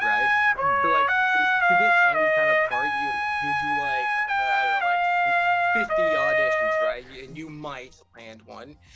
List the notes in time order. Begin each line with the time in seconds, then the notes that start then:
0.00 G#5
0.57 C#5
1.07 F#5
1.61 F5
2.14 D#5
2.70 G#5
4.28 G5
4.80 F5
5.88 D#5